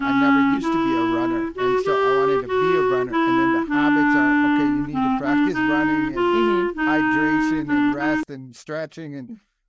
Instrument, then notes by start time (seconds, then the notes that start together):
clarinet
0.00 C#4
0.60 E4
1.55 F#4
1.83 G4
2.45 F#4
3.09 E4
3.67 D4
4.90 C4
5.22 D4
5.51 D#4
6.13 F4
6.73 D#4
7.64 D4
7.96 D#4